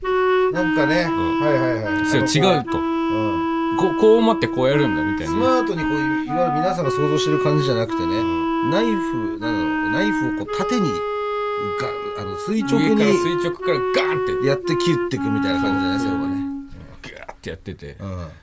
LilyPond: \new Staff \with { instrumentName = "clarinet" } { \time 4/4 \tempo 4 = 115 fis'4 dis'4 e'4. dis'8~ | dis'8 b8 e'2.~ | e'4 dis'4 e'4 dis'4 | b4 fis'2 e'4~ |
e'2 dis'2 | gis'1 | cis'4 f'4 fis'2 | f'4 cis'2. | }